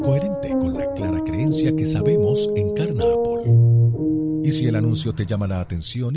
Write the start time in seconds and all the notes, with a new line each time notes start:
0.00 C#4
0.49 C4
0.75 C#4
1.00 D#4
1.49 D#3
1.98 G#3
2.98 A#3
3.44 A#2
3.96 D#3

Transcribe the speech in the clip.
coherente con la clara creencia que sabemos encarna Apple. Y si el anuncio te llama la atención